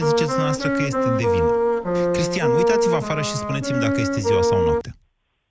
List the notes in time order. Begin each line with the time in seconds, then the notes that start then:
0.00 A#3
0.27 C4
0.58 C#4
0.92 C4
1.21 A#3
1.84 F3
2.39 A#3
3.00 G#3
3.60 C#4
4.23 A#3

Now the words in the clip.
ziceți dumneavoastră că este de vină. Cristian, uitați-vă afară și spuneți-mi dacă este ziua sau noaptea.